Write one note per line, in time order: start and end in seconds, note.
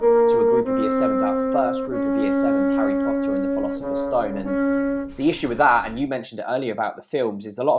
0.00 0.63 A#3
0.63 1.89 C4
1.89 3.79 C#4
3.79 4.42 C#3
4.43 5.06 C#4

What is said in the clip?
to a group of year sevens our first group of year sevens harry potter and the philosopher's stone. And the issue with that and you mentioned it earlier about the films is a lot